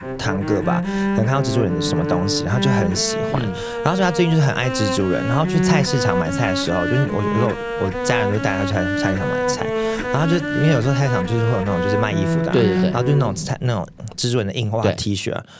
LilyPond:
\new Staff \with { instrumentName = "cello" } { \time 4/4 \tempo 4 = 144 c8 d8 dis8 f8 g4 c4 | d2 g4 a4 | ais2. c'4 | cis'4 fis4 b4 cis'4 |
d'4 gis4 ais4 b4 | cis'4 d'4 b4 a4 | b8 cis'8 d'4 cis'8 b8 ais4 | b4 e4 fis4 b,4 | }